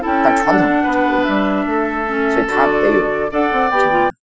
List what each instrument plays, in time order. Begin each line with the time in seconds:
0.00 bassoon C#4, clarinet E4, oboe A4, flute G5
0.44 bassoon D4, clarinet D4, flute F#5
0.83 bassoon B3, oboe B4
1.23 bassoon G3, flute E5
1.65 bassoon A3, oboe A4
2.07 clarinet C#4
2.48 bassoon D3, clarinet F#4, flute D5
3.30 bassoon D4, clarinet A4, oboe D5, flute F#5
3.52 bassoon C4
3.70 bassoon B3, clarinet G4, flute G5
3.90 clarinet F4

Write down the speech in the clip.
但传统上它是一个欧洲国家，所以它得有这个